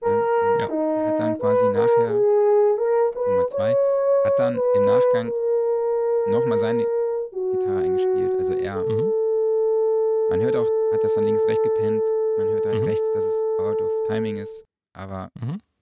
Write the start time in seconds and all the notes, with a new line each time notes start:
0.02 A#4
0.69 D#4
1.39 B4
1.73 A#4
2.07 G#4
2.77 A#4
3.15 B4
3.51 C#5
4.53 B4
5.24 A#4
7.32 F#4
8.72 A4